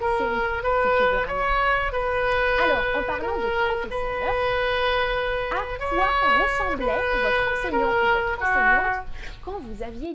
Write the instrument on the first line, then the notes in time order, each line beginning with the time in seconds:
oboe
0.00 A#4
0.63 B4
1.27 C#5
1.92 B4
3.21 A#4
3.90 B4
5.79 C#5
6.80 B4
7.72 A#4
8.40 F#4